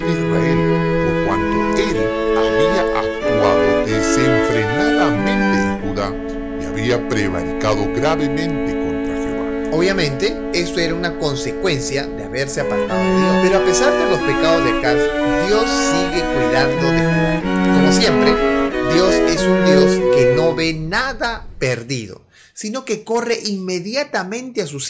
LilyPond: <<
  \new Staff \with { instrumentName = "violin" } { \time 4/4 \tempo 4 = 93 b'2. cis''4~ | cis''4 d''4 e''4 fis''4 | g''4 e''2.~ | e''1~ |
e''1 | a''4 gis''2 fis''4~ | fis''2 gis''4 fis''4 | e''4 dis''4 cis''4 b'4 | }
  \new Staff \with { instrumentName = "violin" } { \time 4/4 gis'2 b'4 a'4~ | a'4 gis'4 a'2 | b'4 a'2.~ | a'1~ |
a'2.~ a'8 b'8 | cis''4 d''4 cis''4 a'8 b'8 | cis''4 b'2 ais'4 | gis'4 fis'8 gis'8 ais'4 b'4 | }
  \new Staff \with { instrumentName = "viola" } { \time 4/4 e'1~ | e'4 d'4 e'4 d'4~ | d'4 cis'2.~ | cis'1~ |
cis'1 | fis'2 e'4 d'4 | cis'4 dis'4 e'8 dis'8 cis'4 | b8 cis'8 dis'8 e'8 fis'2 | }
  \new Staff \with { instrumentName = "cello" } { \time 4/4 e2 gis4 a4~ | a4 b4 cis'4 d'4 | g4 a2.~ | a1~ |
a2.~ a8 gis8 | fis4 b4 cis'4 d'4 | ais4 b4 e4 fis4 | gis8 ais8 b4 fis4 b,4 | }
>>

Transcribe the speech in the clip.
de Israel, por cuanto él había actuado desenfrenadamente en Judá y había prevaricado gravemente contra Jehová. Obviamente, esto era una consecuencia de haberse apartado de Dios. Pero a pesar de los pecados de Acaz, Dios sigue cuidando de Judá. Como siempre, Dios es un Dios que no ve nada perdido, sino que corre inmediatamente a sus